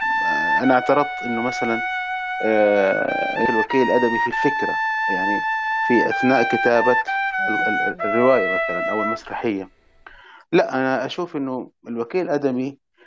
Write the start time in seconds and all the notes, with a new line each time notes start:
0.00 A5
0.63 F#5
3.08 G5
3.35 A5
3.68 A#5
4.31 A5
6.10 G5
6.73 A5
7.06 G5
7.32 F#5
7.99 E5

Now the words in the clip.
أنا اعترضت إنه مثلا آه، الوكيل الادبي في الفكرة يعني في أثناء كتابة الرواية مثلا أو المسرحية. لا أنا أشوف إنه الوكيل الادبي